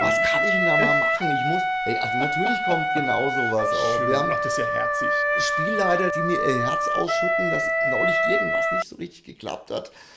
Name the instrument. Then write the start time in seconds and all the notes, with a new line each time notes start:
trumpet
0.00 E5
1.20 F#5
3.58 D5
7.07 E5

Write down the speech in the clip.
Was kann ich denn da mal machen? Ich muss, ey, also natürlich kommt genau sowas auf. Schön. Wir haben Ach, das ja herzig. Spielleiter, die mir ihr Herz ausschütten, dass neulich irgendwas nicht so richtig geklappt hat